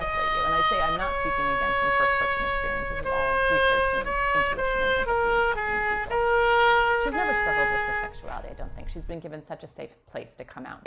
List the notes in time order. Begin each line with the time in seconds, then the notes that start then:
0.00 D#5
0.99 C#5
3.04 C5
4.04 C#5
4.57 C5
5.06 A#4
5.55 G#4
6.10 A#4
7.11 G#4